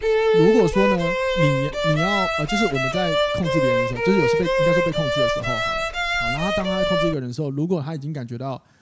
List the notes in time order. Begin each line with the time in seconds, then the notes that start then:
0.01 A4
0.72 B4
0.98 C5
1.73 D5
1.96 E5
2.47 F5
2.75 E5
2.93 D5
3.43 C5
3.95 A#4
4.42 C5
4.92 D5
5.43 E5
5.93 F5
6.38 D#5
6.64 D5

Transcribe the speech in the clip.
如果说呢，你你要呃，就是我们在控制别人的时候，就是有时被应该说被控制的时候，好了，好，然后当他控制一个人的时候，如果他已经感觉到